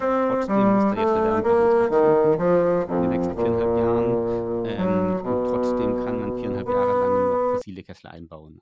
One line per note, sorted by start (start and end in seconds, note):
0.00 0.47 C4
0.47 0.95 G3
0.95 1.42 A3
1.43 1.89 A#3
1.89 2.37 D#3
2.38 2.85 F3
2.87 3.35 F2
3.35 4.77 A#2
4.77 5.22 F#3
5.22 6.65 B2
6.65 7.60 B3